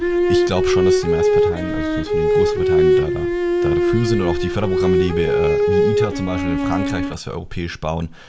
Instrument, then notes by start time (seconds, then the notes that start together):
viola
0.00 F4
0.54 F#4
1.02 G#4
1.54 D#4
2.05 G#4
2.55 F#4
3.05 F4
4.60 F#4
5.09 G#4
6.11 C#4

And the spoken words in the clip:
Ich glaube schon, dass die meisten Parteien, also von den größeren Parteien, da, da da dafür sind und auch die Förderprogramme, die wir, äh, wie ITER zum Beispiel in Frankreich, was wir europäisch bauen,